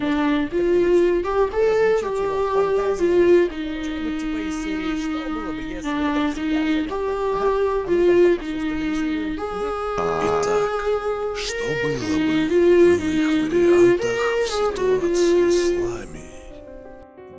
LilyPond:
\new Staff \with { instrumentName = "viola" } { \time 4/4 \tempo 4 = 120 d'4 f'4. g'8 a'4 | g'2 f'4 dis'4~ | dis'2.~ dis'8. d'16~ | d'8. dis'4 g'2 f'16~ |
f'8. dis'2 gis'4~ gis'16~ | gis'2. ais'4 | dis'4 f'4 dis'4 f'4 | ais'4 gis'8 fis'8 f'2 | }